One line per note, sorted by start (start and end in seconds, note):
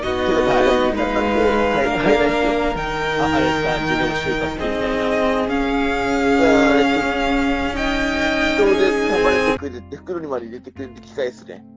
0.00 0.92 B3
0.00 1.82 D#4
0.00 0.93 F#4
0.00 0.92 D#5
0.92 1.83 G#3
0.92 1.84 B4
0.92 2.76 F5
1.84 2.75 A#3
1.84 2.74 D4
1.84 4.56 A#4
2.75 4.57 D#3
2.75 5.47 D#4
2.75 4.58 G5
4.57 5.48 C4
4.57 7.75 G#4
4.57 5.49 D#5
5.47 7.74 C#4
5.47 9.12 C#4
5.47 7.76 F5
7.74 9.55 D#4
7.74 8.66 D#5
7.74 8.65 G5
8.65 9.57 G#4
8.65 9.56 G#5
9.12 9.57 C4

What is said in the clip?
手が出せないんで、なんなんで、買え、買えないっすよ。あ、あれですか？自動収穫機みたいな。あーえっと、じ自動で束ねてくれて、袋にまで入れてくれる機械ですね。